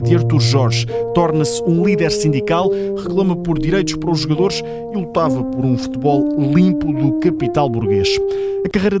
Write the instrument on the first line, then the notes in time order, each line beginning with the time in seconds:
tuba
0.00 A#2
0.89 A#3
1.75 G#3
2.60 G3
3.04 F3
3.48 D#3
4.34 A#3
5.22 C4
6.08 D4
6.93 D#4
7.41 F4
7.83 G4